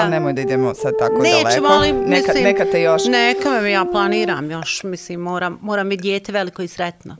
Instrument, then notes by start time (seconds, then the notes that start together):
horn
0.00 F4
0.38 G4
0.77 A4
1.46 G4
3.67 F4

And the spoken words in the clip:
ali nemoj da idemo sad tako Nećemo, daleko. ali neka, mislim... neka te još... Neka me, ja planiram još, mislim, moram, moram biti dijete veliko i sretno.